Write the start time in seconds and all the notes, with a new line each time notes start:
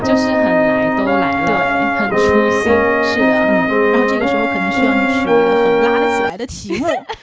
0.00 C4 D#4 G#4 D#5
1.03 C#4 F5
2.10 G#3 C4 D#5
2.66 A#3 C#4
3.18 C4 D#4
3.68 G#3 C4
4.20 C#4 F5
4.76 C4
5.26 A#3 A#4 G5